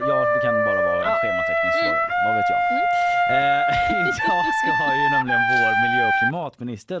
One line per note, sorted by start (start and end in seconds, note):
0.00 1.03 D5
1.03 2.08 E5
2.09 4.18 F5
4.18 5.23 A5
5.26 6.31 G5